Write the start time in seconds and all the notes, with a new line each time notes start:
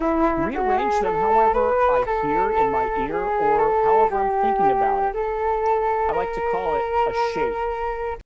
0.00 E4
0.53 F#4
0.77 G#4
1.04 A4
1.53 B4
2.06 A4
3.09 G#4
3.58 A4
4.10 G4
5.13 A4
6.12 A#4